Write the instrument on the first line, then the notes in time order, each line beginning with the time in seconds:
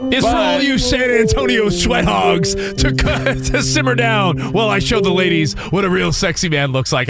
tuba
0.00 C4
0.80 B3
1.10 A3
1.39 G3
1.64 F3
2.21 G3
2.76 C3
4.92 G3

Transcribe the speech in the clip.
It's for all you San Antonio sweat hogs to to simmer down while I showed the ladies what a real sexy man looks like.